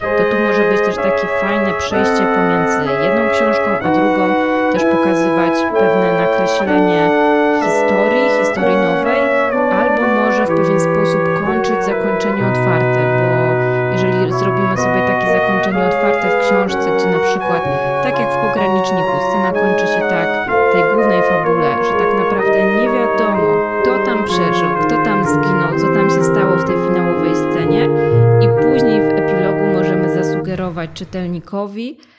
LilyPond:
<<
  \new Staff \with { instrumentName = "trumpet" } { \time 4/4 \tempo 4 = 63 dis''4 e''4 fis''4 e''4 | fis''4 gis''4 g''4 fis''4 | e''4 fis''8 e''8 d''4 cis''4~ | cis''8 b'2~ b'8 cis''8 dis''8~ |
dis''8 f''4 fis''8. gis''4~ gis''16 ais''8~ | ais''8 gis''8 fis''8 f''8 dis''8 cis''4 dis''8 | cis''8 c''4 cis''8 c''8 ais'8 c''8 ais'8 | gis'2 g'2 | }
  \new Staff \with { instrumentName = "horn" } { \time 4/4 c''4 cis''4 dis''4 cis''4 | b'2 cis''4 a'4 | b'4 cis''4. b'4. | ais'4 fis'2~ fis'8 b'8 |
dis''8 cis''8 b'8 ais'8. b'16 cis''4.~ | cis''4. c''4 ais'4.~ | ais'8 gis'2~ gis'8 g'4 | f'2 dis'2 | }
  \new Staff \with { instrumentName = "trombone" } { \time 4/4 gis'2 a'4 gis'4 | fis'4 e'2 d'4~ | d'4 cis'4 d'8 fis'8 g'4 | fis'8 e'8 dis'2 e'8 fis'8~ |
fis'8 gis'4 cis'8 fis'4 f'8 fis'8 | f'8 dis'4 f'2 dis'8~ | dis'4. f'4. c'4~ | c'4 ais2. | }
  \new Staff \with { instrumentName = "tuba" } { \time 4/4 gis4 cis'4 c'4 cis'4 | dis'4 e'4 a4 d'4 | gis4 ais4 b4 e4 | fis4 b,2~ b,8 b8 |
ais8 gis4 fis4 cis4 fis8~ | fis8 gis4 a4 ais8 gis8 g8~ | g8 gis8 g8 f8 dis8 d8 e4 | f8 dis8 d8 ais,8 dis2 | }
>>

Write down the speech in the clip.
to tu może być też takie fajne przejście pomiędzy jedną książką a drugą, też pokazywać pewne nakreślenie historii, historii nowej, albo może w pewien sposób kończyć zakończenie otwarte, bo jeżeli zrobimy sobie takie zakończenie otwarte w książce, gdzie na przykład, tak jak w pograniczniku, scena kończy się tak, tej głównej fabule, że tak naprawdę nie wiadomo, kto tam przeżył, kto tam zginął, co tam się stało w tej finałowej scenie, i później w epilogu możemy zasugerować czytelnikowi,